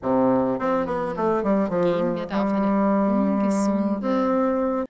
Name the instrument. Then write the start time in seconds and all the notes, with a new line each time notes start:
bassoon
0.02 C3
0.59 C4
0.86 B3
1.16 A3
1.43 G3
1.69 F3
2.31 G3
4.01 C4